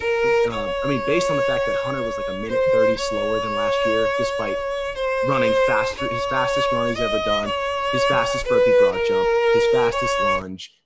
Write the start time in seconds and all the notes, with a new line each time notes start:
0.00 A#4
0.51 C#5
2.49 C5
2.97 C#5
4.95 C5
5.97 C#5
6.95 D#5
7.45 C#5
8.45 B4
8.92 A#4
9.91 C#5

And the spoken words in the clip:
Um, I mean, based on the fact that Hunter was like a minute 30 slower than last year, despite running faster, his fastest run he's ever done his fastest burpee broad jump, his fastest lunge,